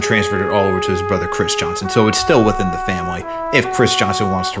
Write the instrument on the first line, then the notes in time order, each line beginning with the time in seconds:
trombone
0.00 G#4
1.83 F#4
3.20 E4
3.63 F#4